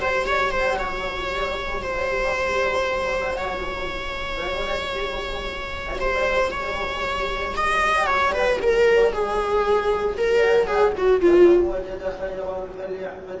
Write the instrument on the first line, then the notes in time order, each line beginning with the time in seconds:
viola
0.00 C5
0.26 C#5
0.51 C5
0.78 C#5
1.82 C5
3.37 C#5
6.00 C5
6.51 C#5
7.56 D#5
8.06 C#5
8.33 B4
8.62 A#4
9.12 G#4
10.17 A#4
10.66 G#4
10.97 F#4
11.20 F4